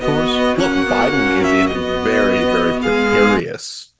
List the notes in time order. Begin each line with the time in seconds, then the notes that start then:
0.00 B3 F#4 D#5
0.55 A#3 C#4 F#5
0.86 B3
1.12 C#4
1.43 E5
1.66 D#5
1.73 B3
2.81 G#3 G#4 F5